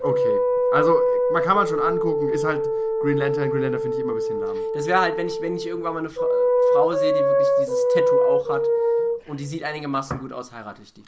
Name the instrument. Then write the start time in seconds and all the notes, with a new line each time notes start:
horn
0.00 B4
1.51 A4
6.16 B4
6.90 C#5
7.67 B4
8.45 A#4